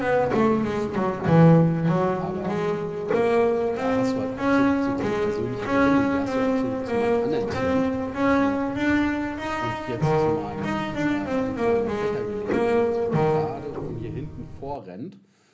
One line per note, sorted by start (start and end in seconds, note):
0.00 0.31 B3
0.33 0.64 A3
0.64 0.95 G#3
0.95 1.26 F#3
1.26 1.88 E3
1.88 2.48 F#3
2.48 3.10 G#3
3.13 3.76 A#3
3.76 4.37 C4
4.37 4.99 C#4
5.01 5.64 G#3
5.65 6.26 C#4
6.26 6.87 C4
6.87 7.49 A#3
7.53 8.14 C4
8.14 8.75 C#4
8.75 9.38 D4
9.38 10.00 D#4
10.01 10.63 D#3
10.63 10.95 D#4
10.95 11.26 D4
11.26 11.56 C4
11.56 11.87 A#3
11.87 12.49 G#3
12.52 13.13 A#3
13.13 13.76 D#3